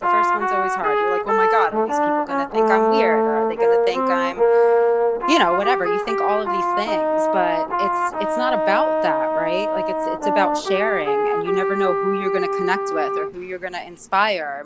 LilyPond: \new Staff \with { instrumentName = "trombone" } { \time 4/4 \tempo 4 = 144 f'4 fis'4 gis'4 a'4 | a8 d'4 cis'8 a2~ | a8 ais4 c'4 ais4.~ | ais8 f'4 g'8 gis'8 g'4 f'8~ |
f'8 dis'2 f'4 dis'8~ | dis'1~ | dis'8 d'4 g'4 gis'4 g'8~ | g'1 | }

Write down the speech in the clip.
The first one's always hard. You're like, oh my God, are these people going to think I'm weird? Or are they going to think I'm, you know, whatever. You think all of these things, but it's it's not about that, right? Like it's it's about sharing, and you never know who you're going to connect with or who you're going to inspire.